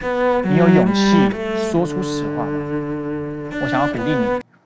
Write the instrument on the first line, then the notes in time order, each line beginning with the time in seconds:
cello
0.01 B3
0.44 F#3
0.87 G3
1.32 A3
1.77 D3
3.51 D4
3.97 B3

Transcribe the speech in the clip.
你有勇气说出实话吗？我想要鼓励你，